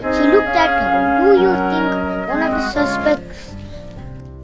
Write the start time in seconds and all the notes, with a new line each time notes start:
0.00 C4 D#4 G#4 D#5
0.44 C#4 F5
0.90 C#3
1.36 F#3 A#4 F#5
1.82 D#5
2.28 G#3 C4 G#4
2.50 F#4
2.70 C#3 G#3 F4 C#5